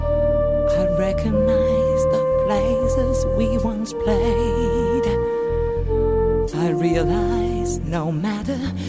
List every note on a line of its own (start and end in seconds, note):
0.00 1.30 D5
1.31 3.91 C5
3.91 5.86 A#4
5.86 6.51 A4
6.51 7.81 F4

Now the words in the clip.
I recognize the places we once played. I realize no matter